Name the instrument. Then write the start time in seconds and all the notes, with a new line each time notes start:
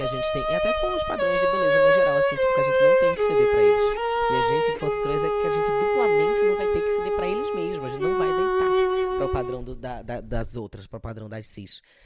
violin
0.00 D#5
1.18 C#5
2.36 C5
3.16 G#4
3.96 A#4
4.79 G#4
7.99 F#4